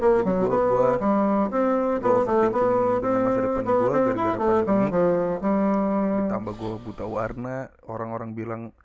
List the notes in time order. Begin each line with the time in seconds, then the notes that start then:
0.00 A#3
0.24 F#3
0.48 B3
0.99 G3
1.50 C4
2.02 B3
2.25 A3
2.51 B3
3.01 C4
3.65 B3
3.92 C4
4.15 E4
4.38 A3
4.66 G3
4.90 F3
5.41 G3